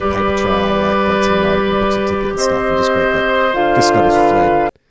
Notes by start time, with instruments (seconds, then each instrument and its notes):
0.00 bassoon G3, clarinet G4, oboe B4, flute D5
2.35 bassoon C4, oboe C5, flute D#5
3.53 bassoon D3, clarinet F4, flute F5
4.12 oboe B4